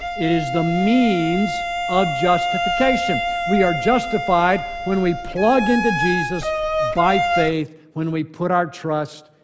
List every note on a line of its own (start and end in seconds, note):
0.00 5.36 F5
5.36 6.42 G#5
6.42 6.95 D#5
6.96 7.50 F5